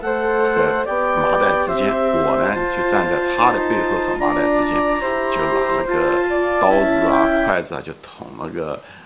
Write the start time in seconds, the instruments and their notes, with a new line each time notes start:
0.00 bassoon A3, viola A4, flute C5, clarinet F#5
0.85 bassoon B3, viola G4, flute D5, clarinet G5
1.67 bassoon C4, flute C5, clarinet E5
2.53 viola F4, bassoon F4, clarinet A5
3.37 bassoon D#4
4.19 bassoon D4, flute D5, clarinet A#5
5.01 bassoon E4, viola G4, flute C5
5.85 bassoon F4, viola F4, clarinet A5
6.29 flute D5
6.66 bassoon C#4, viola E4, flute E5
7.11 clarinet G5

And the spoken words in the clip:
和麻袋之间，我呢就站在他的背后和麻袋之间，就拿那个刀子啊、筷子啊，就捅那个